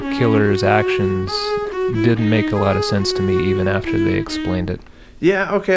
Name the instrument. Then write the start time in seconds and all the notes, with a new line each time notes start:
viola
0.00 C#4
0.44 F#4
1.27 G#4
1.72 F#4
1.94 E4
2.17 D#4
2.54 G#4
2.99 F#4
3.84 E4
4.27 D#4